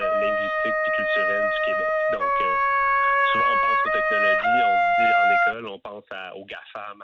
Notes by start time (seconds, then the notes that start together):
0.00 D#5
2.19 C#5
3.85 D#5
4.42 F5